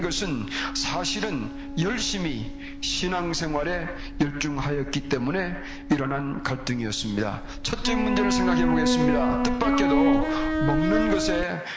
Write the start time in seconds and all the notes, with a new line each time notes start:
0.00 C#4
7.83 B3
9.63 C#4
10.22 D#4